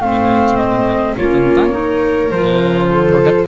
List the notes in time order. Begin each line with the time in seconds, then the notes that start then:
0.00 A3 C4 C5 F5
0.56 D#5
1.16 A#3 C#4 F4 C#5
1.70 D#4 A#4
2.30 F3 F4 C5
2.89 A4